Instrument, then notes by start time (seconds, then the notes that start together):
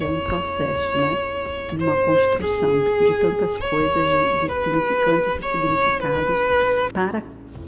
violin
0.00 C#5
1.79 C5
2.41 G#4
3.60 C#5
4.48 B4
5.42 C#5
6.00 B4